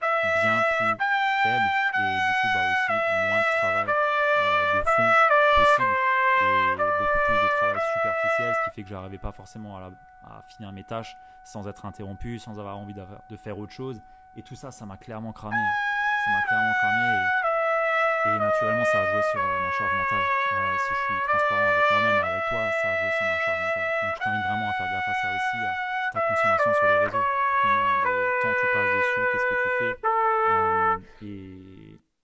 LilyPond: \new Staff \with { instrumentName = "trumpet" } { \time 4/4 \tempo 4 = 62 e''4 g''4 fis''4 e''4 | d''4 e''8 d''8 c''4 d''4 | e''4 fis''2.~ | fis''1 |
gis''4 fis''4 e''4 dis''4 | cis''2 d''4 e''4~ | e''4 fis''2 e''8 d''8 | cis''4 b'2 a'4 | }